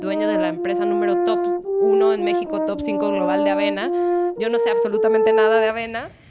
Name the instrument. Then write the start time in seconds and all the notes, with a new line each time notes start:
horn
0.00 D#4
0.53 F4
1.64 G4
2.17 F4
2.44 D#4
2.72 D4
3.80 F4
4.36 A#4
4.89 A4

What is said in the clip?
dueño de la empresa número top 1 en México, top 5 global de avena, yo no sé absolutamente nada de avena,